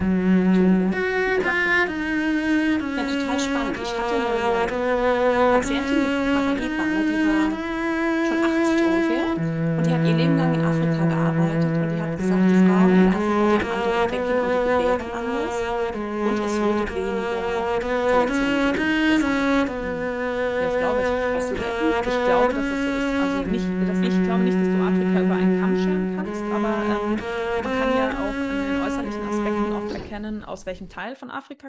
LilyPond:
\new Staff \with { instrumentName = "cello" } { \time 4/4 \tempo 4 = 64 fis4 fis'8 f'8 dis'4 cis'4 | ais4 b4 cis'4 dis'4 | e'2 e2~ | e4 fis4 gis8 ais8 b4 |
ais4 gis4 ais4 b8 cis'8 | dis'8 cis'8 b2 ais8 b8 | cis'4 fis2. | gis4 ais8 c'8 cis'4 gis4 | }